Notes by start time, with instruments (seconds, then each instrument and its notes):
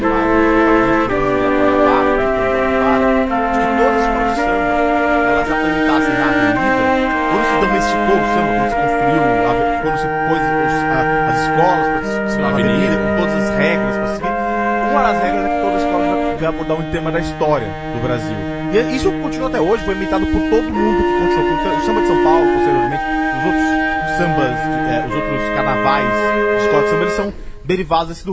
0.00 cello A3, viola E4, trumpet A4, flute C5
1.08 cello B3, viola D4, trumpet G4, flute D5
2.17 viola C4, cello C4, flute E5
3.27 cello A3, trumpet A4, flute F5
4.35 cello A#3, viola D4, trumpet A#4
5.45 viola D#4, cello D#4, flute G5
6.02 cello D4
6.55 cello C4, trumpet C5
7.11 cello A#3
7.63 cello G#3, flute F5
8.71 cello A#3, viola D4, trumpet A#4
9.81 cello D#3, viola D#4, flute G5
12.02 cello G3, flute D#5
14.19 cello G#3, trumpet C5, flute F5
15.25 cello A#3, viola D4, trumpet A#4
16.36 cello D#3, viola D#4, flute G5
19.62 cello D#4
20.71 cello D4, viola F4, flute A#5
21.57 viola D#4
21.82 viola F4
22.39 flute G#5
22.90 cello D#4, viola D#4, flute G5
24.01 cello D#3
25.09 cello G#3, trumpet C5, flute D#5
26.18 viola G#4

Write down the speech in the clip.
lá no Departamento de Turismo da Guanabara, da então Guanabara, de que todas as escolas de samba, elas apresentassem na avenida, quando se domesticou o samba, quando se construiu, a quando se pôs os- a- as escolas para desfilar Na na avenida, avenida. com todas as regras para seguir, uma das regras é que toda escola vai, abordar um tema da história do Brasil. E isso continua até hoje, foi imitado por todo mundo que continuou. O, o samba de São Paulo, posteriormente, e os outros sambas, de- eh, os outros carnavais de escola de samba, eles são derivados desse do